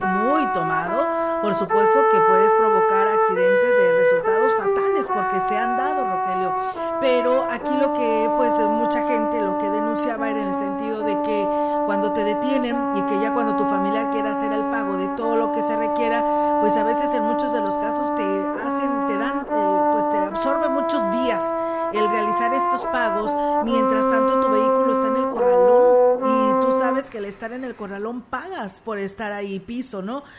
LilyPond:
\new Staff \with { instrumentName = "trombone" } { \time 4/4 \tempo 4 = 71 fis'4 e'4 a'2 | b'4 a'8 g'8 fis'2 | e'4 d'2. | cis'4 d'2 cis'4~ |
cis'2 d'2~ | d'2 cis'4 d'4 | e'2 f'4 e'8 d'8 | c'2 b4 c'4 | }